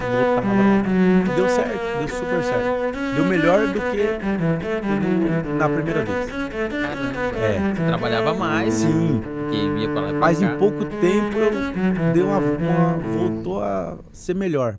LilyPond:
\new Staff \with { instrumentName = "cello" } { \time 4/4 \tempo 4 = 143 b4 g4 fis4 b4 | ais4 b2 cis'4 | d'8 cis'8 b8 a8 g8 e8 a8 g8 | fis8 e8 d4 a8 b8 cis'8 a8 |
d'8 cis'8 b8 a8 g8 e8 a4 | a,2 d2~ | d2 gis4 a8 cis'8 | fis8 e8 d4 e4 a,4 | }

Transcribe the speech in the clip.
voltava, lavava. E deu certo, deu super certo. Deu melhor do que eu no, na primeira vez. Caramba. É. Você trabalhava mais, né? Sim, Porque ia pra lá e pra mas cá. em pouco tempo eu dei uma, uma voltou a ser melhor